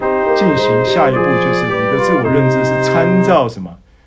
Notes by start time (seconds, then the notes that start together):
0.00 C4 D#4 G4 C5
0.26 A#3
0.55 G#3 C5
0.85 G3
1.12 F3 G#4 D5
1.67 G3 G4 B4
1.97 F4
2.23 C3 D#4 G4 C5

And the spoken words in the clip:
进行下一步，就是你的自我认知是参照什么？